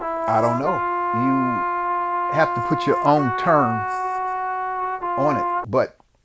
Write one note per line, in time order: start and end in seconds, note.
0.00 0.62 E4
0.65 3.15 F4
3.16 5.01 F#4
5.01 5.63 F4